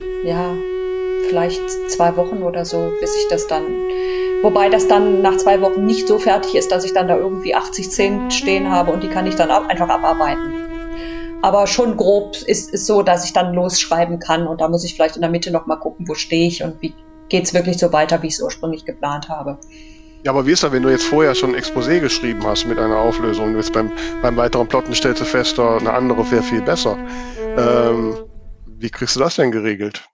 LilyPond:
\new Staff \with { instrumentName = "viola" } { \time 4/4 \tempo 4 = 68 fis'2. gis'4 | fis'1~ | fis'4 b8 cis'8 dis'4 e'4~ | e'4 dis'2.~ |
dis'1~ | dis'2.~ dis'8 e'8 | fis'8 dis'8 e'2. | dis'4 b2 a4 | }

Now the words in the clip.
ja vielleicht zwei Wochen oder so, bis ich das dann, wobei das dann nach zwei Wochen nicht so fertig ist, dass ich dann da irgendwie 80 10 stehen habe und die kann ich dann ab, einfach abarbeiten. Mhm. Aber schon grob ist es so, dass ich dann losschreiben kann und da muss ich vielleicht in der Mitte noch mal gucken, wo stehe ich und wie geht's wirklich so weiter, wie ich es ursprünglich geplant habe. Ja, aber wie ist das, wenn du jetzt vorher schon ein Exposé geschrieben hast mit einer Auflösung und jetzt beim, beim weiteren Plotten stellst du fest, eine andere wäre viel besser. Ähm, wie kriegst du das denn geregelt?